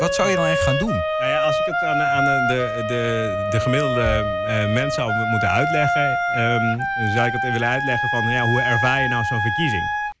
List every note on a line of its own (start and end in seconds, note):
0.00 0.85 C#5
0.86 1.70 D#5
1.70 2.54 F5
2.56 5.06 D#5
5.06 6.75 F5
6.77 7.59 G5
7.59 10.12 G#5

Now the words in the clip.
wat zou je dan eigenlijk gaan doen? Nou ja, als ik het aan, aan de, de, de gemiddelde uh, mens zou moeten uitleggen, um, zou ik het willen uitleggen van ja, hoe ervaar je nou zo'n verkiezing?